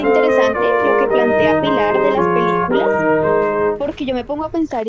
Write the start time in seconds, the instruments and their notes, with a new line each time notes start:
0.00 tuba A3, trombone C4, horn C5, trumpet F5
0.28 trumpet D#5
0.53 tuba A#3, trombone F4, horn A#4, trumpet D5
0.81 tuba G#3
1.08 tuba G3, trombone D#4, trumpet D#5
1.38 tuba D#3
1.61 tuba G#3, horn G#4, trumpet C5
1.90 tuba G3
2.16 tuba F3, trombone F4, trumpet C#5
2.68 tuba G3, trombone D#4, horn A#4, trumpet A#4
2.95 tuba D#3
3.22 tuba G#3, trumpet C5
3.49 horn G#4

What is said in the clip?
interesante lo que plantea Pilar de las películas, porque yo me pongo a pensar